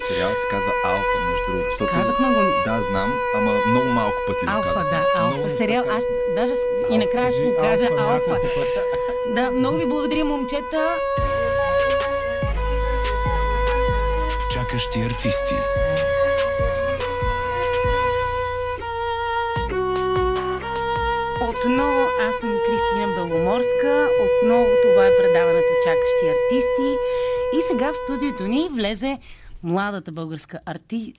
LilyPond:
\new Staff \with { instrumentName = "violin" } { \time 4/4 \tempo 4 = 67 b'2 cis''4 b'4~ | b'4 cis''4 b'2~ | b'1 | cis''2 b'2~ |
b'4 cis''2 b'4~ | b'4 ais'4 fis'4 ais'4 | b'4 ais'4 b'2~ | b'1 | }